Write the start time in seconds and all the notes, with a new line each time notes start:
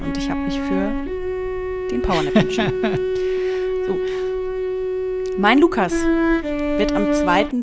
0.00 C#4
1.06 F#4
5.89 E4
6.42 D4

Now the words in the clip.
Und ich habe mich für den Powernap entschieden. so. Mein Lukas wird am 2.